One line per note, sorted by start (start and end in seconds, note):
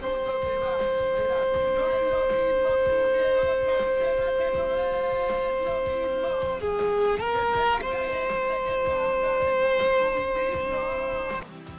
0.00 6.60 C5
6.60 7.19 G#4
7.19 7.79 A#4
7.81 11.41 C5